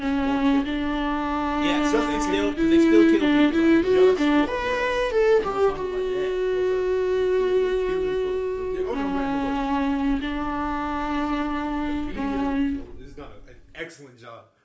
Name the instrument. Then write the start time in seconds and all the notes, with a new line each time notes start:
viola
0.00 C#4
0.64 D4
2.56 E4
3.20 D4
3.52 E4
3.83 F#4
4.18 D4
4.47 B4
5.11 A4
5.43 G4
5.76 F#4
8.92 C#4
10.21 D4
12.16 C#4